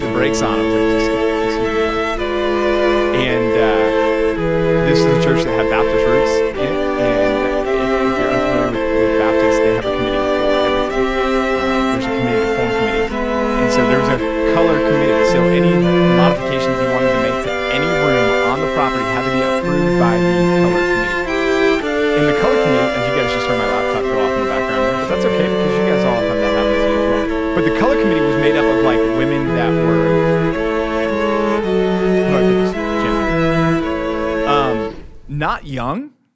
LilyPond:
<<
  \new Staff \with { instrumentName = "violin" } { \time 4/4 \tempo 4 = 55 cis''4. e''8 d''4 c''4 | b'4 c''4 d''4 e''4 | c''4 d''4 e''4 f''4 | e''4 c''4. d''8 e''4 |
f''4 e''4 a''4. g''8 | f''2 e''4 d''4~ | d''4 cis''2 b'4 | cis''4 dis''4 e''4 cis''4 | }
  \new Staff \with { instrumentName = "violin" } { \time 4/4 a'2 b'4 a'4 | gis'4 a'4 g'2 | a'4 g'2 a'4 | b'4 a'4. b'8 c''4 |
d''4 c''2. | d''2 c''2 | b'4 a'2 gis'4 | a'2 b'4. a'8 | }
  \new Staff \with { instrumentName = "viola" } { \time 4/4 e'2 f'4 e'4~ | e'2 d'4 c'8 d'8 | e'4 d'4 c'2 | b4 e'4 f'4 g'4~ |
g'2 f'4. g'8 | a'4 g'2 a'4 | e'1~ | e'4 fis'4 e'2 | }
  \new Staff \with { instrumentName = "cello" } { \time 4/4 a,4 a4 gis4 a4 | e4 a4 b4 c'4 | a4 b4 c'4 a4 | gis4 a4 f4 c'4 |
b4 c'4 f4 f'8 e'8 | d'8 c'8 b4 c'4 fis4 | gis4 a2 e4 | a8 gis8 fis4 gis8 e8 a4 | }
>>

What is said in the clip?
the brakes on. I was like, excuse, excuse me, what? And uh, this was a church that had Baptist roots in it. And uh, if, if you're unfamiliar with, with Baptists, they have a committee for everything. Um, there's a committee to form committees. And so there was a color committee. So any modifications you wanted to make to any room on the property had to be approved by the color committee. In the color committee, as you guys just heard my laptop go off in the background there, but that's okay because you guys all have that happen to you as well. But the color committee was made up of like women that were, how do I put this gently? Um, not young.